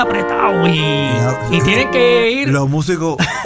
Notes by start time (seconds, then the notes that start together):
0.01 A#3 D4 F4 A#4
0.39 G4
0.72 G#3 D#4 G#4 C5
1.49 G3 F4 D5
1.87 F3